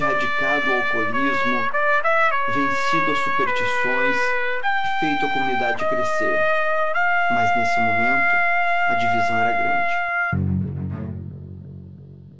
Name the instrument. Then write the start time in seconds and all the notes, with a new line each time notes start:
trumpet
0.00 D5
1.12 C#5
1.73 D5
2.03 E5
2.31 C#5
3.46 B4
4.63 G5
5.78 D#5
6.93 F5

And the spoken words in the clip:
erradicado o alcoolismo, vencido as superstições e feito a comunidade crescer. Mas nesse momento, a divisão era grande.